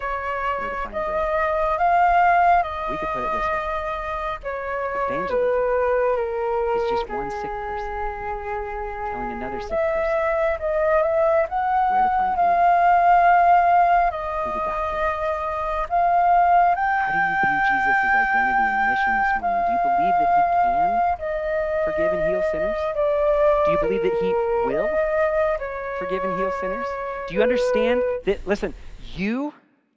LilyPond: \new Staff \with { instrumentName = "flute" } { \time 4/4 \tempo 4 = 68 cis''4 dis''4 f''4 dis''4~ | dis''4 cis''4 b'4 ais'4 | gis'2. e''4 | dis''8 e''8 fis''4 f''2 |
dis''2 f''4 g''4~ | g''2 f''2 | dis''2 d''4 ais'4 | dis''4 cis''2 b'4 | }